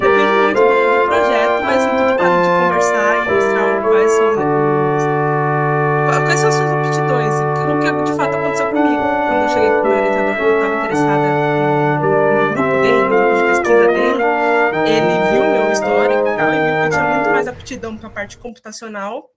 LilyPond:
<<
  \new Staff \with { instrumentName = "trumpet" } { \time 4/4 \tempo 4 = 110 d''4 f''4 g''2 | a''4 d''2 cis''4 | d''1~ | d''2. e''4 |
fis''2 e''2 | fis''2 d''4 e''4 | f''4 d''8 dis''8 f''4 g''4~ | g''4 f''8 g''16 gis''16 g''4 f''4 | }
  \new Staff \with { instrumentName = "horn" } { \time 4/4 ais'4 c''4 d''4 c''4~ | c''4 d''4 ais'4 a'4~ | a'1~ | a'1~ |
a'4 b'2 a'4~ | a'2 ais'4 g'4 | f'2 ais'2~ | ais'4 c''4 ais'4. gis'8 | }
  \new Staff \with { instrumentName = "trombone" } { \time 4/4 g'4 f'2 e'4 | f'2 e'2 | fis'1~ | fis'2. e'4 |
d'2. cis'4 | d'2. c'4~ | c'4 ais8 c'8 d'4 dis'4~ | dis'2. d'4 | }
  \new Staff \with { instrumentName = "tuba" } { \time 4/4 g4 a4 ais4 c'4 | f4 ais4 g4 a4 | d1~ | d2 d'4 cis'4 |
d'8 cis'8 b8 a8 g4 a4 | d2 g4 c'8 ais8 | a4 ais2 dis8 f8 | g4 gis4 dis4 ais4 | }
>>